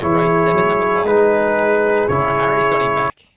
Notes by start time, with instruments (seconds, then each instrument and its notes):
0.00 tuba E3, trombone E4, horn G#4, trumpet C#5
0.52 tuba F#3
1.03 tuba G#3, trombone D#4, trumpet B4
2.08 tuba C#3, trombone E4, trumpet C#5